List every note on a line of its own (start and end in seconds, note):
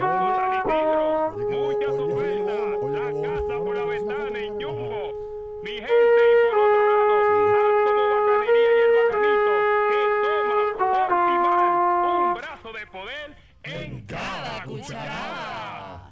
0.00 0.65 F#4
0.67 1.32 D#4
1.32 5.88 G#4
5.88 6.51 A#4
6.51 8.46 G#4
8.46 9.11 A#4
9.12 10.75 G#4
10.78 11.09 F#4
11.09 12.39 F4